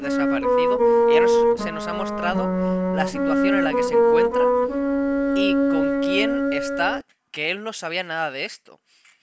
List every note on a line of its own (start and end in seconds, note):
0.00 0.39 C#4
0.41 0.77 B3
0.77 1.55 A#3
1.58 2.32 G#3
2.32 3.10 F#3
3.12 3.70 C#4
3.70 3.89 B3
3.90 4.29 A#3
4.30 4.67 B3
4.67 7.01 C#4